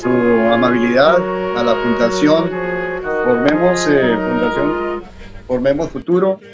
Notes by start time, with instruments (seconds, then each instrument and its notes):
0.00 bassoon C#3, clarinet F4, oboe G#4, flute C#5
1.01 bassoon F#3, clarinet F#4, oboe A#4
1.51 bassoon G#3
2.01 bassoon F#3
2.50 bassoon F3, oboe G#4
3.02 bassoon D#3, oboe F#4, flute D#5
3.49 bassoon F3, clarinet F4, oboe G#4
4.00 bassoon F#3, clarinet D#4, oboe A#4
4.50 bassoon G#3, clarinet F4